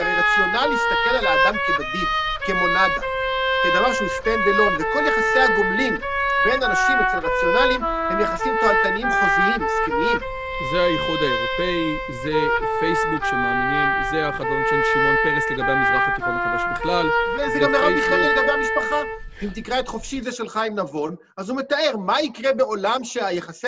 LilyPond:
\new Staff \with { instrumentName = "oboe" } { \time 4/4 \tempo 4 = 100 gis'4 ais'4 c''8 cis''8 dis''4 | cis''4 c''2 cis''4 | a'2 cis''4 fis'4 | b'4 e'4 a'4 g'4 |
a'8 ais'8 c''2.~ | c''8 ais'8 a'4 g'2 | a'2 g'4 f'4 | ais'4 a'2. | }